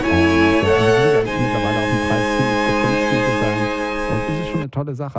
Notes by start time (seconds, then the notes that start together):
0.00 A3 E4 C#5 G#5
0.64 A4 F#5
1.25 G#3 D#4 C5 G#5